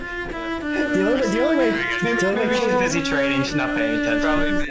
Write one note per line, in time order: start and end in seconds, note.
0.00 0.29 F4
0.32 0.61 E4
0.61 1.19 D4
1.20 1.78 E4
1.78 2.33 F4
2.33 2.90 B3
2.90 3.48 C#4
3.49 4.64 D4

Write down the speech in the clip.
The only, the only way, Maybe, the only way maybe she's busy trading. She's not paying attention. Probably Just busy.